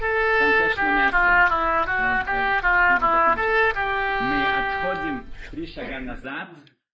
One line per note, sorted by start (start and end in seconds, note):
0.00 0.75 A4
0.76 1.11 G4
1.11 1.49 F4
1.49 1.86 E4
1.86 2.23 F#4
2.25 2.62 G4
2.62 2.99 F4
3.00 3.36 E4
3.36 3.73 A4
3.74 5.24 G4